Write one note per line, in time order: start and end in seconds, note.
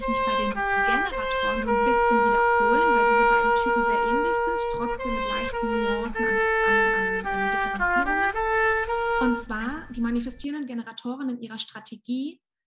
0.00 0.55 C5
0.55 1.10 G4
1.11 1.66 C5
1.66 4.98 A#4
4.98 5.52 C5
5.52 6.08 A#4
6.14 7.23 A4
7.23 7.79 G4
7.79 8.05 F4
8.05 8.32 G4
8.34 8.87 A4
8.87 9.42 A#4